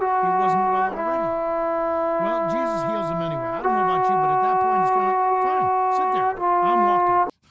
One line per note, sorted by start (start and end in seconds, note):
0.00 0.91 F#4
0.92 3.63 E4
3.63 6.36 F#4
6.36 7.27 F4